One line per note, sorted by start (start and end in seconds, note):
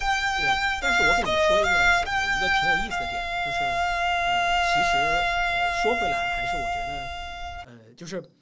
0.00 0.81 G5
0.81 1.22 F5
1.25 1.63 D#5
1.63 2.04 F5
2.05 2.88 G5
2.90 7.65 F5